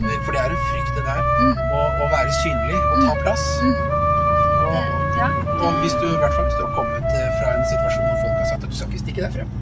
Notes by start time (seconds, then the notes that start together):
0.01 C#5
1.14 D5
1.55 E5
2.71 D5
3.13 C#5
3.89 D5
4.65 C#5
5.45 D5
7.01 E5